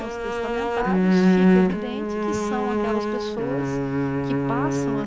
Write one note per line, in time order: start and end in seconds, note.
0.00 0.85 A#3
0.85 1.70 F#3
1.72 3.38 G#3
3.38 5.05 C#3